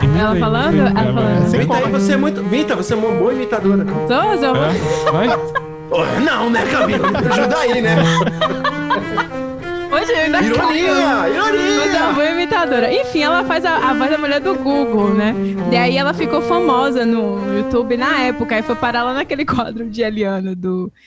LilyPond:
\new Staff \with { instrumentName = "double bass" } { \time 4/4 \tempo 4 = 100 gis4 g4 f4 g4 | gis4 ais8 gis8 g8 dis8 ais4 | dis2 dis'4 c'4 | b4 e4 c'8 d'8 e'8 c'8 |
f'8 e'8 d'4 cis'4 d'4~ | d'4 b4 c'4 d'4 | c'8 ais8 a8 g8 f4 ais4~ | ais4 c'4 d'4 dis'4 | }